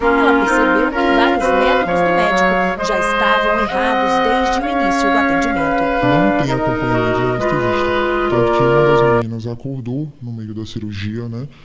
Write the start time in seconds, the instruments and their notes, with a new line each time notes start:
0.00 bassoon A#3, clarinet C#4, oboe F4, flute A#4
0.45 bassoon C4, clarinet D#4
0.91 bassoon C#4, clarinet F4, oboe A#4, flute F5
1.39 bassoon C4, clarinet F#4, oboe B4
1.83 bassoon F3, clarinet G#4, oboe C#5
2.29 bassoon F#3
2.76 bassoon G#3, oboe C5, flute D#5
3.68 bassoon C4, oboe D#5, flute F#5
4.60 bassoon C#4, oboe C#5, flute F5
5.56 oboe B4
6.00 bassoon D4
6.46 bassoon D#4, oboe A#4, flute D#5
6.91 clarinet F#4
7.38 bassoon G#3, clarinet F4, oboe B4
8.30 bassoon A#3, oboe A#4, flute D5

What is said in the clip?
ela percebeu que vários métodos do médico já estavam errados desde o início do atendimento. Não tem acompanhamento de anestesista. Tanto que uma das meninas acordou no meio da cirurgia, né,